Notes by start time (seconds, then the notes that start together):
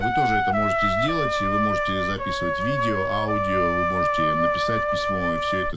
0.00 F#5
0.53 E5
1.07 D5
2.18 C#5
3.27 D5